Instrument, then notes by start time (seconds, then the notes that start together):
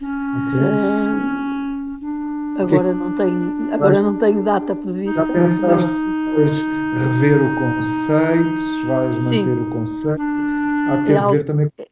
clarinet
0.00 C#4
1.98 D4
5.03 D#4
10.15 D4